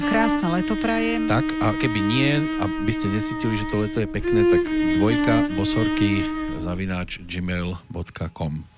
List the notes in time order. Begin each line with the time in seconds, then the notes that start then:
0.00 D4
0.41 D#4
4.23 F4
4.65 D#4
5.08 D4
5.49 D#4